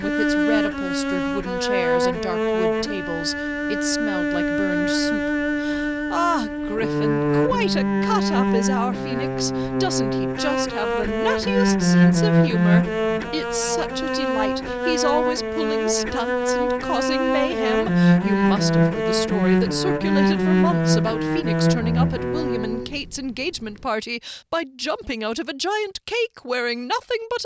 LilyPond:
\new Staff \with { instrumentName = "cello" } { \time 4/4 \tempo 4 = 84 d'4 cis'4 b4 a4 | d'1~ | d'4. d4 g4.~ | g8 c2 c'8 ais8 a8 |
g8 f8 e8 f8 a8 ais4 c'8~ | c'8 b4 a4 b4 c'8~ | c'8 a8 f8 g8 e8 a8 fis8 d8 | g8 fis8 e8 dis8 e8 e,8 b,4 | }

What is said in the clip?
with its red upholstered wooden chairs and dark wood tables. It smelled like burned soup. Ah, Griffin, quite a cut up is our Phoenix. Doesn't he just have the nuttiest sense of humour? It's such a delight. He's always pulling stunts and causing mayhem. You must have heard the story that circulated for months about Phoenix turning up at William and Kate's engagement party by jumping out of a giant cake wearing nothing but